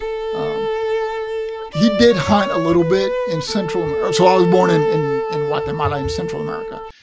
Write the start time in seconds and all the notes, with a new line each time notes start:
0.00 A4
1.72 D5
2.09 C#5
2.78 B4
3.46 A4